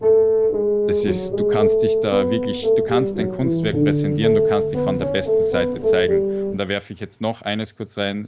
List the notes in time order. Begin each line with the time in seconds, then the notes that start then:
0.01 A3
0.52 G#3
1.06 F#3
1.32 G#3
1.57 A3
2.10 B3
2.62 A3
2.89 G3
3.17 F#3
3.42 E3
3.72 D3
4.21 A3
4.73 B3
5.00 C#4
5.26 A3
5.51 B3
5.82 A3
6.07 G3